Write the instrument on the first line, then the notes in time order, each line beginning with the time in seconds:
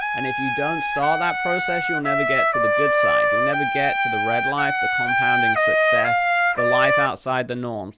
trumpet
0.00 G#5
1.02 F#5
2.04 E5
2.53 D5
3.52 G5
4.57 F#5
5.07 G5
5.55 D#5
6.04 F5
6.56 D5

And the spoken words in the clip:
And if you don't start that process, you'll never get to the good side. You'll never get to the red life, the compounding success, the life outside the norms,